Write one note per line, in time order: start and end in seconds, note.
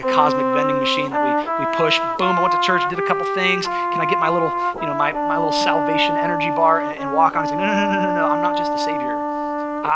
0.01 1.11 C4
1.12 1.45 D4
1.45 2.19 E4
2.20 2.93 F4
2.93 3.65 G4
3.65 4.74 F4
4.77 5.12 E4
5.12 6.95 D4
6.95 7.32 C#4
7.32 9.88 D4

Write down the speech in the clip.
a cosmic vending machine that we, we push, boom, I went to church, did a couple things. Can I get my little, you know, my, my little salvation energy bar and, and walk on? He's like, no, no, no, no, no, no, I'm not just the Savior. I,